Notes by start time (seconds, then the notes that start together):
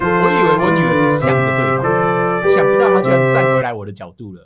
0.00 F3 F4 A4 C5
0.59 E3 B4 D5
0.90 D3
1.20 C3 G4 C5 E5
1.82 F3 A4 D5
2.42 G3 G4 B4
3.02 C3 C5 E5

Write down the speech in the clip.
我以为我女儿是向着对方的，想不到她居然站回来我的角度了。